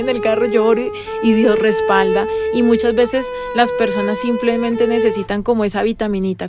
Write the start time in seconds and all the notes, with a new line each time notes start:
0.00 G#4
1.04 A4
3.13 B4
4.73 A4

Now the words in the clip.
en el carro, yo oro y- y Dios respalda. Y muchas veces las personas simplemente necesitan como esa vitaminita,